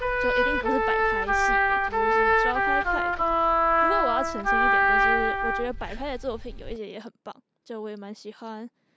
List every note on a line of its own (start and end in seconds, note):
0.00 0.64 B4
0.64 1.26 A4
1.26 1.90 G4
1.91 2.54 A4
2.54 2.84 G4
2.84 3.16 F4
3.17 4.43 E4
4.43 5.71 G4